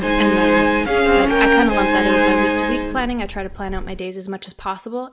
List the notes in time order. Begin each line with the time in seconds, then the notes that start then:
0.00 G#3 D#4 C5 G#5
0.85 C#4 G#4 F5
1.05 C4
1.28 A#3 A#4 G5
1.68 G#3 D#4 C5 G#5